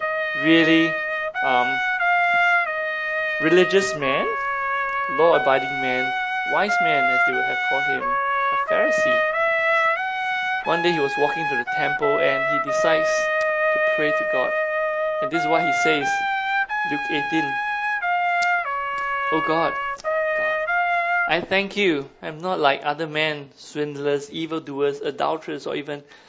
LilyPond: \new Staff \with { instrumentName = "trumpet" } { \time 4/4 \tempo 4 = 90 dis''2 fis''4 f''4 | dis''2 cis''2 | fis''2 f''4 fis''4 | cis''4 dis''4 e''4 fis''4 |
gis''4. fis''8 e''4 dis''4~ | dis''2. f''4 | g''4 gis''2 f''4 | cis''2 dis''4 f''4 | }